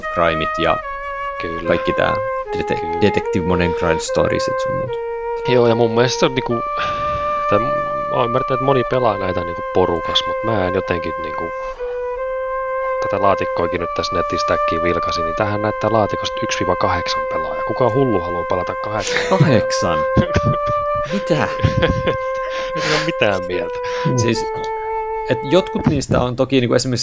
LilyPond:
\new Staff \with { instrumentName = "flute" } { \time 4/4 \tempo 4 = 74 dis''4 cis''4 c''4 gis'4 | ais'4 c''4 ais'2 | d''2. c''4~ | c''2~ c''8 b'8 c''4~ |
c''4 d''2 c''4~ | c''2.~ c''8 b'8 | c''4 d''4 c''2~ | c''4 b'4 a'2 | }